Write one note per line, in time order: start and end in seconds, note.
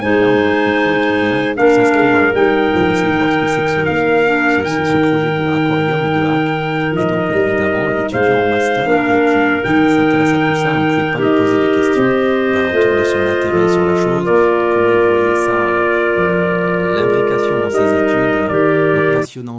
0.00 1.57 G#3
0.00 1.55 D#4
0.00 1.56 C5
0.00 1.54 G#5
1.55 1.92 A#3
1.55 2.32 D4
1.55 8.10 A#4
1.55 2.33 F5
1.92 2.31 G#3
2.33 2.72 G3
2.33 4.25 D#4
2.33 3.85 G5
2.74 3.07 F3
3.07 3.84 D#3
3.85 4.64 A#3
3.85 4.62 F5
4.25 4.62 D4
4.62 6.91 D#3
4.62 8.85 D#4
4.62 6.94 G5
6.91 7.29 F3
6.91 8.11 D#5
7.31 8.08 G3
8.11 8.84 G#3
8.11 8.88 C5
8.11 9.63 F5
8.84 9.61 A#3
8.84 9.62 D4
8.84 11.97 A#4
9.63 11.18 D#3
9.63 11.16 D#4
9.63 11.17 G5
11.16 11.94 D#4
11.16 12.70 G4
11.16 14.24 D#5
11.94 12.71 C4
11.94 13.49 C5
12.71 13.48 A3
12.71 17.72 F4
13.49 14.27 F3
13.49 14.23 A4
14.23 16.16 A#3
14.23 19.23 A#4
14.23 17.71 D5
16.16 16.93 F3
16.94 17.70 G#3
17.70 18.47 G3
17.70 18.49 D#4
17.70 18.48 D#5
18.48 19.25 D#3
18.48 19.25 G4
18.48 19.25 D5